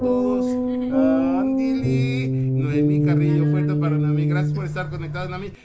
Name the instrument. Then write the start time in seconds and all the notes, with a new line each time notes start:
tuba
0.00 B3
0.90 C4
1.83 C3
2.70 D3